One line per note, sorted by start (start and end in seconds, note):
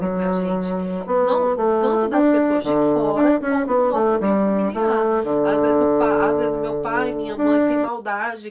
0.00 1.05 F#3
1.06 1.56 B3
1.56 2.09 A3
2.11 2.63 D4
2.63 3.14 D3
3.14 3.40 D4
3.41 3.66 C#4
3.66 3.93 B3
3.93 4.19 A3
4.20 4.72 G3
4.74 5.23 A3
5.23 7.34 D3
7.37 7.88 D4